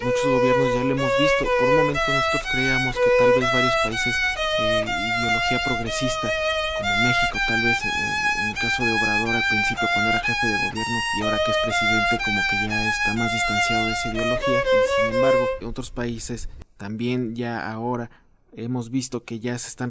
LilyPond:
\new Staff \with { instrumentName = "violin" } { \time 4/4 \tempo 4 = 123 b'2 cis''4 b'4 | e''4 fis''4 b'4 e''4 | fis''4 dis''4 f''2 | dis''2 f''4 g''4 |
gis''4. g''8 gis''4 g''4 | f''4 gis''4 ais''4 dis''4 | f''4 g''4 gis''4 f''4~ | f''4 dis''8 cis''8 c''8 cis''8 c''4 | }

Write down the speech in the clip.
Muchos gobiernos ya lo hemos visto. Por un momento nosotros creíamos que tal vez varios países eh, ideología progresista como México, tal vez eh, en el caso de Obrador al principio cuando era jefe de gobierno y ahora que es presidente como que ya está más distanciado de esa ideología. Y sin embargo en otros países también ya ahora hemos visto que ya se están